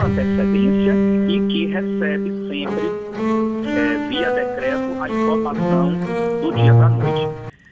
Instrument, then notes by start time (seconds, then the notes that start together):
double bass
0.00 G3
2.68 G#3
3.17 A3
3.64 D4
4.13 B3
4.59 C4
5.08 A3
5.57 F3
6.05 A#3
6.54 A#2
7.01 D#3